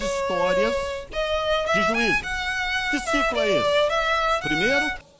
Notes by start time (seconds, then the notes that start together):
0.00 C#5
1.12 D#5
1.66 E5
1.94 G#5
2.23 F#5
3.06 E5
3.34 D5
3.89 E5
4.41 F#5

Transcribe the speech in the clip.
histórias de Juízes. Que ciclo é esse? Primeiro,